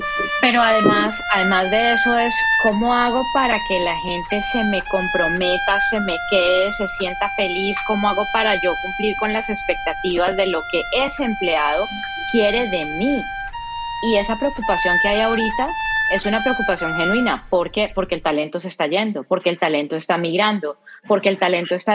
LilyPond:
\new Staff \with { instrumentName = "oboe" } { \time 4/4 \tempo 4 = 111 d''4 dis''4 f''4 g''4 | a''4 ais''2. | g''4 gis''4 g''4 f''4~ | f''4 g''2.~ |
g''2~ g''8. f''4~ f''16~ | f''8. g''2.~ g''16~ | g''4 ais''2 a''4 | g''8 a''16 ais''16 a''4 g''4 f''4 | }